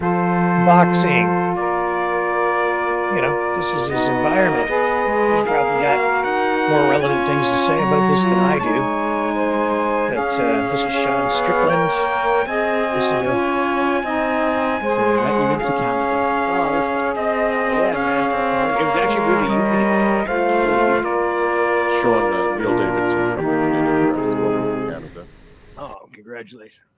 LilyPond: <<
  \new Staff \with { instrumentName = "trumpet" } { \time 4/4 \tempo 4 = 77 c''2 d''2~ | d''4 dis''2 f''4 | fis''4 gis''4 ais''4 gis''4~ | gis''4 f''2 g''4 |
gis''2.~ gis''8 fis''8 | f''2 dis''4 f''4~ | f''4 dis''4 f''4 d''4~ | d''4 ais'4 g'4 gis'4 | }
  \new Staff \with { instrumentName = "saxophone" } { \time 4/4 a'2 ais'2~ | ais'4 fis'4 b'4 ais'4~ | ais'4 cis''2. | c''4 gis'4 cis''2 |
dis''4 cis''4 dis''4 c''4 | cis''2 dis''4 cis''4~ | cis''2 c''4 ais'4~ | ais'4 f'4 dis'2 | }
  \new Staff \with { instrumentName = "saxophone" } { \time 4/4 f'1~ | f'4 dis'4 gis'4. fis'8~ | fis'4 f'4 fis'8 f'8 dis'4~ | dis'4 cis'4 gis'4 ais'4 |
gis'8 fis'8 f'4 dis'4 gis'4~ | gis'1 | ais'2 f'2~ | f'4 d'4 ais4 gis4 | }
  \new Staff \with { instrumentName = "cello" } { \time 4/4 f2 ais2~ | ais4 b8 ais8 b8 gis8 ais4 | dis'4 cis'4 fis4 gis4~ | gis4 cis'4. b8 ais4 |
c'4 cis'4 c'4 gis4 | cis'2 c'4 cis'8 c'8 | ais8 gis8 g4 a4 ais4~ | ais4 ais,4 dis4 c4 | }
>>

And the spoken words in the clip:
boxing. You know, this is his environment. He's probably got more relevant things to say about this than I do. But uh, this is Sean Strickland. Listen to. So they let you into Canada. Oh, this fucking guy. Yeah, man. Fucking here. It was actually really easy to get in here. Really easy. Yeah. Sean uh, Neil Davidson from the Canadian Press. Welcome Hmm. to Canada. Oh, congratulations.